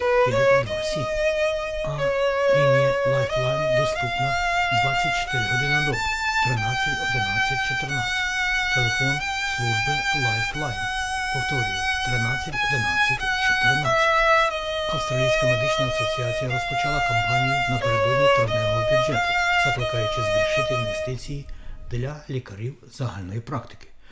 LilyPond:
\new Staff \with { instrumentName = "violin" } { \time 4/4 \tempo 4 = 91 b'8 cis''8 dis''2 cis''4~ | cis''4 dis''4 f''2 | fis''4 a''4 g''2 | fis''2 g''2 |
fis''2. gis''4 | fis''4 e''4 dis''2~ | dis''4 f''2 cis''4 | dis''4 f''4 dis''2 | }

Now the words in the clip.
527. А лінія Lifeline доступна 24 години на добу 13 11 14. Телефон служби Lifeline. Повторюю 13 11 14. Австралійська медична асоціація розпочала кампанію напередодні травневого бюджету, закликаючи збільшити інвестиції для лікарів загальної практики.